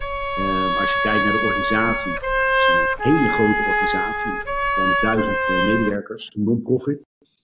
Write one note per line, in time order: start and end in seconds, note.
0.00 2.20 C#5
2.22 2.96 C5
2.98 4.45 G#4
4.45 5.16 C#5
5.16 5.91 C5